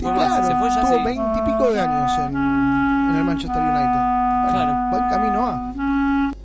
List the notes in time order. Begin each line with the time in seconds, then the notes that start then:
0.00 B3
1.14 A3
1.73 B3
2.30 C#4
3.44 B3
5.74 C#4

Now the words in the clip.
fue más, Claro, se fue ya tuvo sí. veintipico de años en, en el Manchester United. Bueno, Claro. va en camino a.